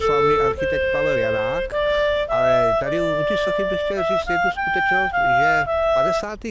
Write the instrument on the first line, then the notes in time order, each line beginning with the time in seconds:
clarinet
0.00 A4
0.57 C5
1.71 D5
2.28 E5
2.84 D5
3.96 E5
4.25 F5
4.55 G5
5.11 F5
5.66 E5